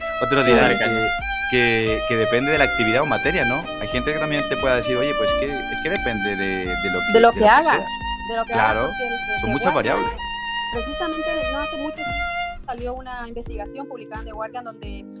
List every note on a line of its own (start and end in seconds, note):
0.00 0.60 E5
0.60 1.20 F5
1.20 1.81 G5
1.85 2.40 D#5
2.40 3.01 F5
3.02 3.62 G5
3.65 4.83 D#5
4.83 5.44 D5
5.47 6.65 G5
6.65 7.26 F5
7.26 8.46 A#5
8.46 9.83 G5
9.83 10.13 A#4
10.17 10.75 A#5
10.75 11.96 D#5
11.97 12.57 F5